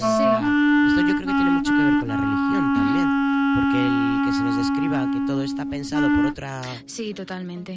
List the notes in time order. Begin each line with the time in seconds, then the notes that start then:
0.01 A3
0.40 D4
1.23 C#4
1.62 D4
2.05 C#4
5.91 D4